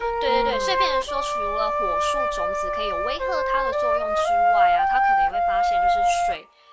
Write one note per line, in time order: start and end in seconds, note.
0.00 0.51 A#4
0.51 1.04 C5
1.06 3.19 D5
3.19 3.72 C5
3.72 3.98 D5
3.98 4.24 D#5
4.24 4.76 F5
4.76 5.30 G5
5.32 6.35 F5